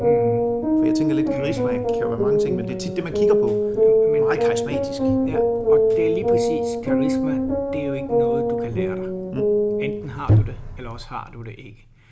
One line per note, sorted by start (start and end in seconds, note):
0.00 0.62 A#3
0.62 1.25 D#4
1.25 1.57 C#4
1.57 1.84 B3
1.84 2.15 A#3
2.18 2.47 G#3
2.47 3.10 F#3
3.11 3.74 G#3
3.75 4.37 A3
4.37 4.68 A#3
4.70 4.98 C#4
4.98 5.29 C4
5.33 5.63 A#3
5.63 6.22 A3
6.22 6.85 A#3
6.85 7.48 C4
7.49 8.09 C#4
8.09 8.71 A#3
8.75 9.35 F#3
9.35 9.98 G#3